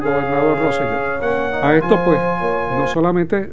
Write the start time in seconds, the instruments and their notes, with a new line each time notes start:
0.00 tuba C#4, trombone G#4, horn C#5, trumpet F5
1.21 tuba A#3, trombone C#4, trumpet F#5
1.51 trombone D#4
1.79 tuba F3, trombone F4, horn C5, trumpet G#5
2.37 tuba A#3, horn C#5
2.68 horn C5